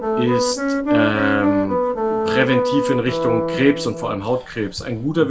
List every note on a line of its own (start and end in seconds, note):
0.00 0.26 A3
0.26 0.54 B3
0.55 0.83 C#4
0.85 1.12 D4
1.13 1.40 C#4
1.40 1.67 D4
1.67 1.94 B3
1.94 2.46 A3
2.46 3.02 B3
3.06 4.17 E3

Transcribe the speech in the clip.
ist ähm, präventiv in Richtung Krebs und vor allem Hautkrebs. Ein guter mhm.